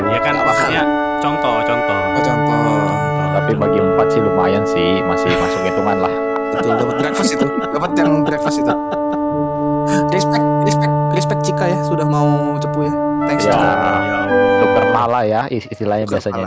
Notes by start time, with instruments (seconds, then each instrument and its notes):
0.00 tuba C#4, trombone E4, horn A4, trumpet E5
0.69 trombone D4, trumpet F#5
0.77 tuba D4
2.15 tuba D3
3.57 tuba A3, trombone C#4, trumpet E5
7.86 trombone D4, tuba D4, trumpet F#5
9.30 tuba D3
12.83 tuba D4
13.20 trumpet E5
13.58 tuba C#4, trumpet F#5
14.27 tuba B3, horn B4, trumpet G5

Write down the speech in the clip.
Ya kan mahal. maksudnya contoh, contoh. Oh contoh, Contoh. Tapi bagi contoh. empat sih lumayan sih, masih masuk hitungan lah. betul dapat breakfast itu, dapat yang breakfast itu. Respect, respect, respect Cika ya sudah mau cepu ya. Thanks. Ya. Oh, ya Allah. Tuker pala ya is- istilahnya Tukar biasanya pala.